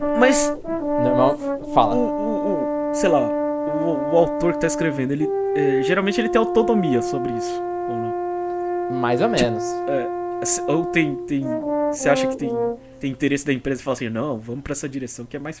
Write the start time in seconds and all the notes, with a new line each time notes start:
0.00 D4
0.64 E4
0.80 D4
1.38 C#4
1.61 D4
5.19 G4
6.00 F4
11.40 D#4
11.60 D4
11.98 C4
12.39 A#3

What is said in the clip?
Mas. Normal. Fala. O, o, o sei lá, o, o, autor que tá escrevendo, ele. É, geralmente ele tem autonomia sobre isso, ou não? Mais ou menos. Tipo, é, ou tem. tem você acha que tem, tem interesse da empresa e fala assim, não, vamos pra essa direção que é mais